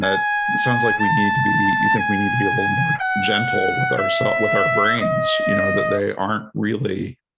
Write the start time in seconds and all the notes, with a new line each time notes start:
0.00 G#5
0.98 A5
1.97 G#5
2.99 F#5
3.97 E5
4.99 D#5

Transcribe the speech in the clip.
That sounds like we need to be. You think we need to be a little more gentle with our with our brains. You know that they aren't really